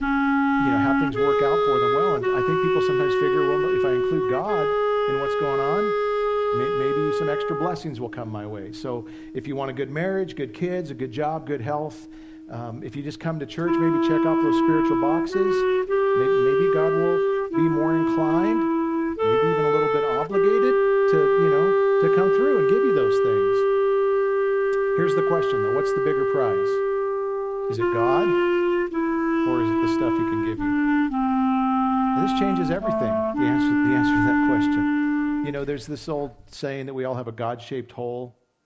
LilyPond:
\new Staff \with { instrumentName = "clarinet" } { \time 4/4 \tempo 4 = 54 cis'4 gis'4 fis'2 | gis'2. dis'4~ | dis'1~ | dis'16 e'4. fis'8 g'4. e'16~ |
e'4~ e'16 a'4 g'4.~ g'16~ | g'1~ | g'4 f'4 e'4. d'8 | c'4. a8 d'2 | }